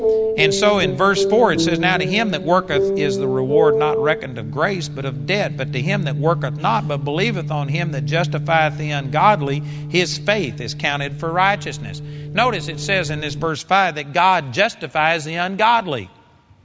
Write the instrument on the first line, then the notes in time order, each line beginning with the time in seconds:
tuba
0.00 A3
0.37 G3
0.80 F#3
1.14 G3
1.54 E3
1.92 F#3
2.72 G3
3.48 A3
4.21 D3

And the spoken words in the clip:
And so in verse 4 it says, Now to him that worketh is the reward not reckoned of grace, but of debt. But to him that worketh not, but believeth on him that justifieth the ungodly, his faith is counted for righteousness. Notice it says in this verse 5 that God justifies the ungodly.